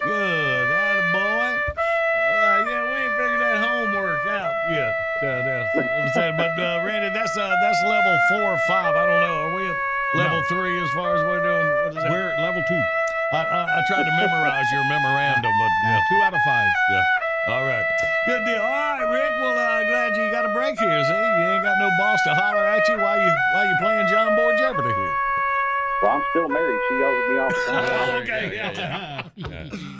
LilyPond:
\new Staff \with { instrumentName = "trumpet" } { \time 4/4 \tempo 4 = 68 d''2 e''4 d''4~ | d''4 e''2.~ | e''8 f''4 e''8 d''8 cis''4.~ | cis''8 d''4 e''2 fis''8~ |
fis''8 gis''4 a''4 gis''8 fis''8 e''8~ | e''4. dis''2 e''8~ | e''8 fis''4 dis''8 e''8 fis''8 e''8 dis''8 | cis''2 b'2 | }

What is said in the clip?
Good, that boy. All right, yeah, we ain't figured that homework out yet. Uh, yeah, but uh, Randy, that's uh, that's level four or five. I don't know. Are we at level No. three as far as we're doing? What is that? We're at level two. I, I, I tried to memorize your memorandum, but Yeah, yeah. two out of five. Yeah. All right. Good deal. All right, Rick. Well, uh, glad you got a break here. See, you ain't got no boss to holler at you while you while you playing John Boy Jeopardy here. Well, I'm still married. She yells at me all the time. okay. Yeah.